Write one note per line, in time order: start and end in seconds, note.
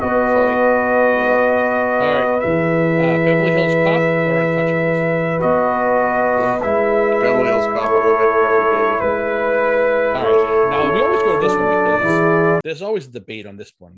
0.00 2.42 B3
0.00 2.40 F#4
0.00 7.79 B4
0.00 2.40 D#5
2.40 5.43 E3
2.40 5.38 G#4
2.40 5.40 E5
5.38 6.62 B3
5.38 6.58 F#4
5.38 6.61 D#5
6.62 7.81 G#3
6.62 11.43 E4
6.62 7.81 E5
7.79 9.01 A3
7.79 8.98 A4
7.79 9.00 C#5
9.00 10.19 G#3
9.00 10.20 B4
10.19 10.79 A3
10.19 12.01 A4
10.19 11.42 C#5
10.83 11.40 C#4
11.40 12.00 F#3
11.40 12.01 D4
11.40 12.61 D5
12.01 12.61 E3
12.01 12.61 E4
12.01 12.61 G#4